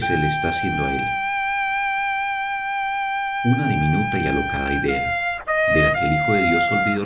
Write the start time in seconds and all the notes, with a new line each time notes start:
0.01 G5
4.88 F5
5.46 D#5
5.94 F5